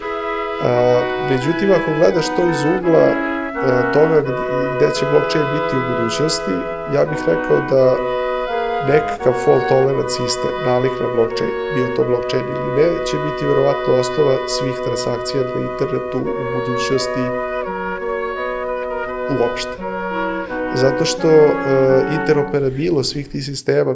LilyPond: <<
  \new Staff \with { instrumentName = "flute" } { \time 4/4 \tempo 4 = 85 e''4 fis''4 gis''4 fis''4 | e''2 dis''4 e''4~ | e''2 b'4 dis''4 | f''4 fis''4 dis''2 |
cis''4 dis''2.~ | dis''2. cis''4 | dis''4 cis''4 dis''2 | cis''4 b'4 cis''4 a'4 | }
  \new Staff \with { instrumentName = "oboe" } { \time 4/4 b'2.~ b'8 a'8 | gis'4 fis'4 b'2~ | b'2 fis'4 b'4~ | b'4 cis''4 b'2 |
cis''4 b'2.~ | b'2. cis''4~ | cis''8 b'8 ais'8 cis''4 b'16 ais'16 b'4 | ais'4 fis'4 gis'4 fis'4 | }
  \new Staff \with { instrumentName = "clarinet" } { \time 4/4 gis'4 fis'4 e'4 dis'4 | e'4 cis'4 fis'4 gis'4~ | gis'2 dis'4 fis'4 | gis'4 fis'2.~ |
fis'1~ | fis'1~ | fis'1~ | fis'8 e'8 dis'4 cis'2 | }
  \new Staff \with { instrumentName = "bassoon" } { \time 4/4 e'4 dis'4 e'4 b4 | cis'4 ais4 b4 e4~ | e2 b,4 b4 | ais8 gis8 ais4 b2 |
ais4 b2.~ | b2. ais4 | b4 fis8 ais8 b4 b,4 | fis4 b,4 f4 fis4 | }
>>